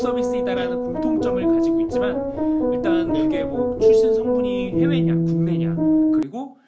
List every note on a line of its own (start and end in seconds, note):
0.00 0.94 B3
0.94 1.18 D#4
1.20 1.41 B3
1.41 1.88 E4
1.92 2.12 B3
2.12 2.35 C#4
2.37 2.60 D#4
2.60 2.83 B3
2.83 3.06 E4
3.08 3.30 D#4
3.30 3.53 C#4
3.53 3.77 B3
3.79 4.24 A3
4.24 4.70 B3
4.72 5.77 E3
5.77 6.23 D#4